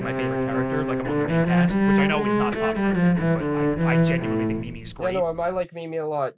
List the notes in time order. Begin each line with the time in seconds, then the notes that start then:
0.00 C3
1.07 D3
1.28 E3
1.47 F3
1.71 G3
2.10 G#3
2.54 A3
2.75 G3
2.95 F3
3.19 E3
3.39 D3
3.77 E3
4.20 A2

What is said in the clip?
my favorite character, like among the main cast, which I know is not a popular opinion, but I I genuinely think Mimi is great. Yeah, no, I like Mimi a lot.